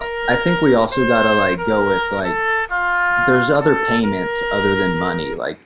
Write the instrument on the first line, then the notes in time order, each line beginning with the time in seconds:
oboe
0.00 A#4
0.90 C5
1.57 A#4
2.23 A4
2.69 F4
3.60 A4
4.02 A#4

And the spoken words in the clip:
Think. I think we also gotta like go with like, there's other payments other than money. Like